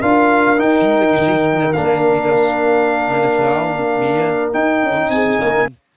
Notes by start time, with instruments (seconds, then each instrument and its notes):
0.00 tuba D4, trombone F4, horn A#4, trumpet F5
0.57 trombone D#4, tuba D#4, trumpet G5
1.17 tuba D#3
1.72 tuba A#3, trombone D4, trumpet F5
4.53 trombone D#4, tuba D#4, trumpet G5
4.83 tuba C#4
5.09 tuba C4, horn G#4, trumpet G#5
5.42 tuba A#3, horn A#4